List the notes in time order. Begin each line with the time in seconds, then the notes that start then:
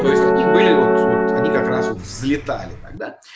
0.00 F#3 A3 C#4 F#4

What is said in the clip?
То есть они были вот, вот, они как раз вот взлетали тогда.